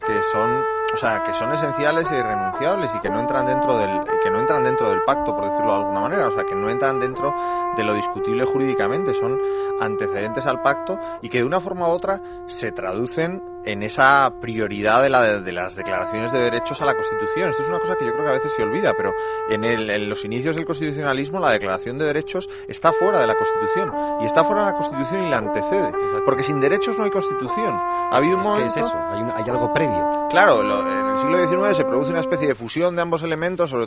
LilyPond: \new Staff \with { instrumentName = "trombone" } { \time 4/4 \tempo 4 = 59 a'4 e'4 fis'8 e'8 d'4 | a'4 d'4 g'4 f'4 | g'2 e'4 f'4~ | f'2.~ f'8 e'8~ |
e'8 a'2. g'8~ | g'2~ g'8 a'4 d'8~ | d'8 e'8 d'8 g'4. f'4 | e'4 d'4 c'2 | }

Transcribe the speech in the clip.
que son, o sea, que son esenciales e irrenunciables y que no entran dentro del que no entran dentro del pacto, por decirlo de alguna manera, o sea, que no entran dentro de lo discutible jurídicamente, son antecedentes al pacto y que de una forma u otra se traducen en esa prioridad de, la, de, las declaraciones de derechos a la Constitución. Esto es una cosa que yo creo que a veces se olvida, pero en, el, en los inicios del constitucionalismo la declaración de derechos está fuera de la Constitución. Y está fuera de la Constitución y la antecede, porque sin derechos no hay Constitución. Ha habido un momento. es eso? Hay, hay, algo previo. Claro, en el siglo XIX se produce una especie de fusión de ambos elementos, sobre